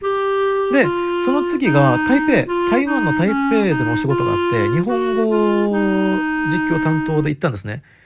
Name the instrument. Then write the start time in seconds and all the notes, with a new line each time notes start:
clarinet
0.01 G4
0.80 F4
1.62 D#4
2.45 F4
2.83 D#4
3.24 C#4
3.66 D#4
4.06 F4
4.85 F#4
5.28 F4
5.70 D#4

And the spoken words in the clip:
で、その次が台北、台湾の台北でのお仕事があって、日本語実況担当で行ったんですね。